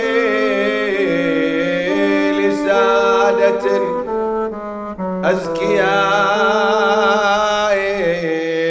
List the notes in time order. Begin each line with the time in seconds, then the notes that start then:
0.00 C4
0.93 C#4
1.86 D4
2.72 A#3
3.59 B3
4.05 A3
4.50 G#3
4.97 F#3
5.41 E3
6.32 A3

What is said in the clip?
لسادة أزكياء